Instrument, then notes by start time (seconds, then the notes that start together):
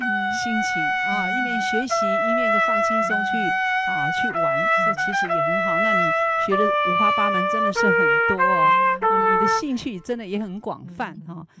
trumpet
0.00 F#5
1.89 E5
3.09 F#5
4.33 E5
4.96 F#5
5.12 G5
5.28 E5
6.50 D5
7.75 A#4
8.38 C5
9.02 A4